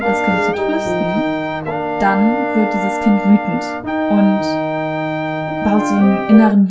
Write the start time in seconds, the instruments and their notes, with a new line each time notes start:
0.00 tuba A#3, trombone D4, horn A#4, trumpet F5
0.31 tuba G#3
0.53 tuba G3, trombone D#4, trumpet G5
0.85 tuba F3
1.12 tuba D#3
1.64 tuba A#3, trombone D4, trumpet F5
3.83 tuba D#4, trombone D#4, trumpet G5
4.36 tuba D#3
5.47 tuba D#4
5.72 tuba D4, trombone F4
6.00 tuba C4, trombone G4, horn D#5
6.27 tuba A#3, horn D5